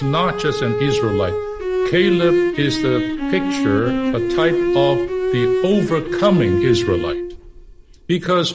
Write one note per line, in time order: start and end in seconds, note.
0.00 1.60 G#4
1.60 1.91 F#4
1.91 2.53 F4
2.53 3.17 D#4
3.18 3.82 C#4
3.82 4.13 C4
4.15 5.07 F4
5.07 5.71 F#4
5.73 5.88 F4
5.88 6.04 D#4
6.05 7.33 F4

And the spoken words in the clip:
not just an Israelite. Caleb is the picture, a type of the overcoming Israelite because